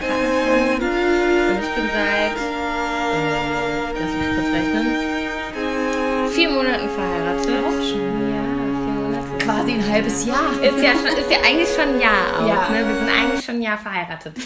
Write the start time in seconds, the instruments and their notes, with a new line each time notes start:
0.00 cello C4, viola D#4, violin C5 G#5
0.79 cello D4, viola F4, violin A#4 F5
1.56 cello D#4, viola D#4, violin G5
2.35 cello A#3, viola D4, violin F5
3.94 viola D#4, cello D#4, violin G5
5.53 cello C4, violin G#4 G#5
6.31 viola C#4, cello C#4, violin F5
7.90 cello C#3
10.27 cello C#4, viola G#4, violin C#5
11.05 cello B3
12.63 cello A#3, viola C#4, violin F#5